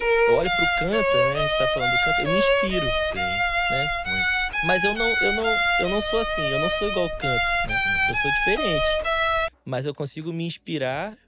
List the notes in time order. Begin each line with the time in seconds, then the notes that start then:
0.00 A#4
0.43 F5
0.91 C#5
1.35 D#5
1.79 F5
2.24 C#5
2.69 D#5
3.15 F5
4.04 F#5
4.52 G#5
4.95 F#5
5.43 F5
5.84 D#5
7.21 F5
7.69 G5
8.13 G#5
8.56 D#5
9.04 E5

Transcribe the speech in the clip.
Eu olho pro Canta, né? A gente tá falando do Canta, eu me inspiro, Sim. né? Muito. Mas eu não, eu não, eu não sou assim, eu não sou igual o Canta, né? Uhum. Eu sou diferente. Mas eu consigo me inspirar.